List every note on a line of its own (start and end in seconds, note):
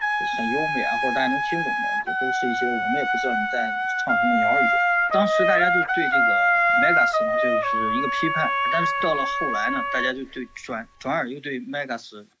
0.00 2.03 G#5
2.05 4.08 F#5
4.08 5.10 F5
5.10 5.58 D#5
5.58 5.84 F5
5.87 6.12 F#5
6.12 7.12 F5
7.12 7.62 D#5
7.62 10.16 C#5